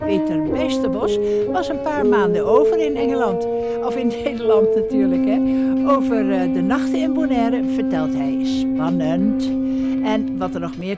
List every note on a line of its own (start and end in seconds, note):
0.00 0.49 D#4
0.51 1.00 C4
1.00 1.46 G#3
1.46 1.96 C#4
1.96 2.46 G#3
2.46 2.95 A3
2.95 4.42 A#3
4.43 4.90 A3
4.90 10.80 C4